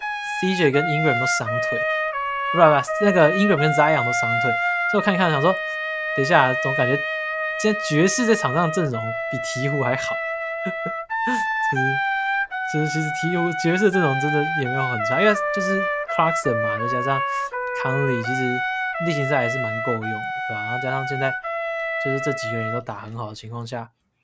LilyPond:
\new Staff \with { instrumentName = "trumpet" } { \time 4/4 \tempo 4 = 84 gis''4 f''4 dis''4 cis''4 | dis''4 f''2 dis''4~ | dis''1~ | dis''8 e''2. a''8~ |
a''8 g''4 fis''2 g''8~ | g''8 fis''8 e''8 d''4 e''8 d''8 cis''8~ | cis''8 b'4 fis''4 e''4. | fis''2 e''2 | }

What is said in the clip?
CJ 跟 Ingram 都伤腿，不不不，那个 Ingram 跟 Zion 都伤腿，所以我看一看，想说，等一下，总感觉现在爵士在场上阵容比鹈鹕还好。就 是 就是，其实鹈鹕爵士阵容真的也没有很差，因为就是 Clarkson 嘛，再加上 康利，其实例行赛还是蛮够用的，对吧？然后加上现在就是这几个人都打很好的情况下，